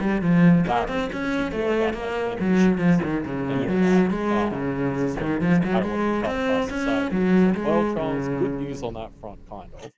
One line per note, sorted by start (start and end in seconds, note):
0.00 0.21 G3
0.21 0.64 F3
0.67 0.88 A#3
0.88 1.09 C4
1.12 1.51 C#4
1.51 1.93 A3
1.93 2.36 A#3
2.40 2.77 F#3
2.77 2.99 F3
3.03 3.24 D#3
3.25 3.67 C#3
3.67 4.10 F#3
4.10 4.51 G#3
4.51 5.15 C#3
5.20 5.40 D#3
5.40 5.62 F3
5.64 5.82 F#3
5.82 6.25 G#3
6.25 6.68 C4
6.69 7.11 C#4
7.11 7.54 F#3
7.54 7.97 G#3
7.97 8.83 C#3